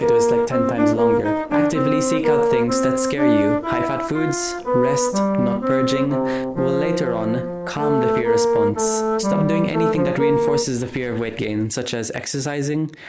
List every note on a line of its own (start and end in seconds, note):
0.00 0.48 A#3
0.50 0.74 C4
0.76 0.96 D4
0.96 1.20 A#3
1.23 1.47 D#4
1.50 1.73 D4
1.73 2.21 C4
2.22 2.66 A#3
2.66 3.15 C4
3.16 3.62 D4
3.62 4.10 E4
4.13 4.62 F4
4.64 5.12 B3
5.12 5.60 G3
5.60 6.07 C4
6.07 6.55 C3
6.55 7.76 F3
7.76 8.23 A3
8.23 8.72 A#3
8.74 9.21 A3
9.21 9.70 G3
9.72 9.95 A3
9.95 10.17 F3
10.17 10.65 A#3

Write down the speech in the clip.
it was like 10 times longer. Actively seek out things that scare you. High fat foods, rest, not purging will later on calm the fear response. Stop doing anything that reinforces the fear of weight gain, such as exercising,